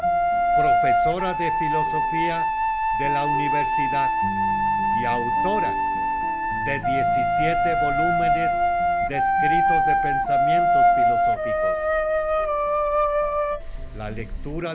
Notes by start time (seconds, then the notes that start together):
0.00 F5
1.17 A5
6.82 F5
9.12 G5
10.25 F5
11.35 D#5
12.46 D5